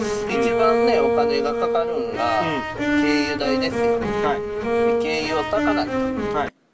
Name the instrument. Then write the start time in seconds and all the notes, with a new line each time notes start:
double bass
0.00 G#3
0.28 A#3
2.15 D#4
2.78 D4
3.40 C4
3.71 A#3
4.03 G#3
4.62 A#3
5.25 D#4
5.55 D4
5.87 C4
6.17 G#3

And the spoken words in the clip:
一番ね、お金がかかるんが、うん経由代ですよ。はい。で経由をたかないとはい。